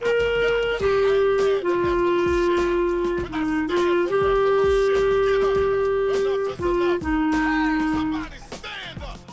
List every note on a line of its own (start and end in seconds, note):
0.00 0.80 A#4
0.80 1.61 G4
1.61 3.26 F4
3.28 3.68 D#4
3.68 4.08 F4
4.08 6.55 G4
6.59 7.00 F4
7.00 8.23 D#4